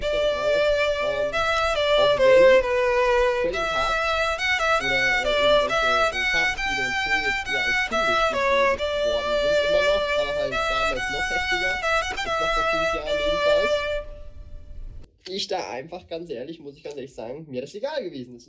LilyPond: \new Staff \with { instrumentName = "violin" } { \time 4/4 \tempo 4 = 137 d''2. e''4 | d''4 c''4 b'2 | e''2 fis''8 e''8 fis''4 | d''4 e''4 fis''4 g''4~ |
g''4 fis''4 e''4 cis''4 | d''1 | e''4 fis''2 e''8 fis''16 g''16 | e''4.~ e''16 d''2~ d''16 | }